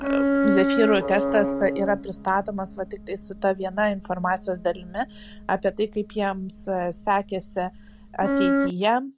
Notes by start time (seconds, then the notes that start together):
0.00 C#4
0.98 C#3
1.94 G#3
8.20 C#4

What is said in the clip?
Zefyrų testas yra pristatomas va tik tai su ta viena informacijos dalimi apie tai, kaip jiems sekėsi ateityje